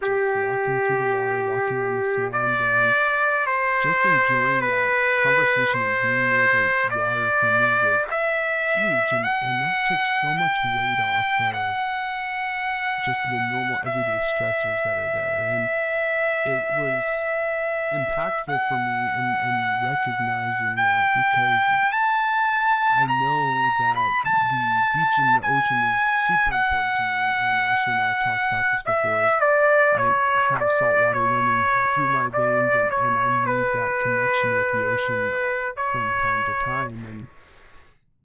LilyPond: \new Staff \with { instrumentName = "trumpet" } { \time 4/4 \tempo 4 = 52 g'2 d''4 c''4 | b'4 c''4 d''4 e''4 | fis''4 g''4 fis''2 | e''1 |
fis''2 g''4 a''4 | ais''8. b''16 a''4 gis''4 fis''4~ | fis''4 e''8 d''8 cis''8 d''8 cis''4 | d''8 cis''8 b'2 cis''4 | }